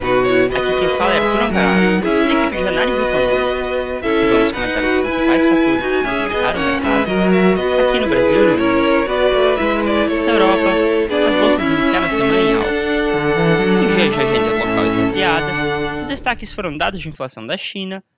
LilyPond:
<<
  \new Staff \with { instrumentName = "violin" } { \time 4/4 \tempo 4 = 119 b'8 cis''8 dis''4 e''4 fis''4 | e''4 dis''2. | e''4 fis''4 gis''2~ | gis''4 fis''8 e''8 dis''8 e''8 dis''4 |
b'4 cis''4 d''4 e''8 d''8 | cis''2 d''4 e''4~ | e''4 fis''2. | e''2 fis''2 | }
  \new Staff \with { instrumentName = "violin" } { \time 4/4 fis'4 b'2 ais'4 | gis'8 ais'8 b'2. | a'4 b'2. | e''8 dis''8 cis''8 b'8 ais'4 b'4 |
gis'4 ais'4 b'2 | a'2 gis'8 fis'8 e'4 | a'1~ | a'1 | }
  \new Staff \with { instrumentName = "viola" } { \time 4/4 dis'8 e'8 fis'4 gis'4 cis'8 dis'8 | e'4 fis'2. | e'4 dis'8 fis'8 e'4. fis'8 | gis'4 cis'4 fis'2 |
e'2 fis'4 e'4~ | e'2 d'4 cis'4~ | cis'4 d'2.~ | d'4 cis'4 d'2 | }
  \new Staff \with { instrumentName = "cello" } { \time 4/4 b,4 b8 ais8 gis4 fis4 | cis'4 b2. | cis'4 dis'4 e'4. dis'8 | cis'8 b8 ais8 gis8 fis4 b4 |
e'8 d'8 cis'4 b8 a8 gis4 | a2 b4 cis'4 | a4 d'4 d8 e8 fis8 g8 | a4 a,4 d2 | }
>>